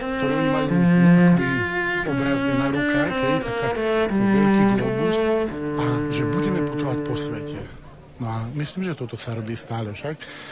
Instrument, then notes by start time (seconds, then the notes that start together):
cello
0.00 C4
0.69 F3
1.38 F4
2.06 C#4
2.74 D4
3.08 C4
3.41 A#3
3.75 A3
4.09 G3
4.80 A3
5.50 D3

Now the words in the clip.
ktorú oni majú akoby obrazne na rukách, hej, taká veľký globus a že budeme putovať po svete. No a myslím, že toto sa robí stále však.